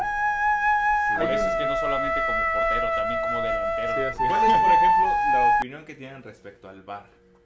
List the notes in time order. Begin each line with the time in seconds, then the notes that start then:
0.00 G#5
1.17 E5
4.17 A5
5.04 G#5